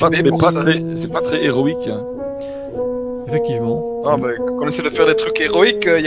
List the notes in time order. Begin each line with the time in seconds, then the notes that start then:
0.00 E3
1.09 B3
2.16 C#4
2.73 B3
3.28 A#3
4.36 B3
4.93 A3
5.44 G#3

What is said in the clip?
pas, mais pour pas ça. très, c'est pas très héroïque. hein. Effectivement. Ah, mais quand on essaie de faire des trucs héroïques, il y